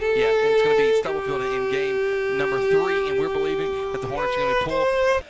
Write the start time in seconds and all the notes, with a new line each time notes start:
0.00 A4
1.06 G4
4.16 B4
4.69 C5